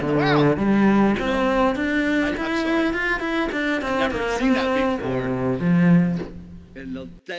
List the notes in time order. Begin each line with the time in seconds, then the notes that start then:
0.00 D3
0.57 G3
1.19 C4
1.75 D4
2.36 E4
2.93 F4
3.20 E4
3.52 D4
3.81 C4
4.10 A#3
4.39 C4
5.01 C3
5.59 F3